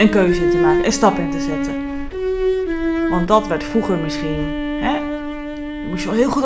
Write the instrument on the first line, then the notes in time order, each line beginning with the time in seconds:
viola
0.00 D#4
0.27 F4
0.88 C#4
2.12 F#4
2.66 E4
3.30 D4